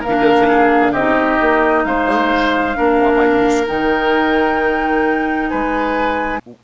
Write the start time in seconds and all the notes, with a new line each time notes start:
0.00 A#3 A#4 F5
0.07 D4
0.48 G#4
0.91 C4 D#4 G4 D#5
1.41 A#3
1.84 G#3 C5 F5
2.74 A#3 D4 A#4
3.66 D#3 D#4 G5
5.49 G#3 B4 G#5